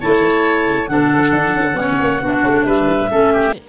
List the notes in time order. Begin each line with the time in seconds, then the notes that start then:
0.00 A3 E4 C#5 A5
0.87 D3 D4 A4 F#5
1.32 D4
1.54 C#4
1.73 B3 C#4
1.80 C#5
1.99 A#3
2.21 B3 D4 F#4
2.45 A3
2.65 G3 B4 E5
3.09 A3 C#4 A4
3.32 G4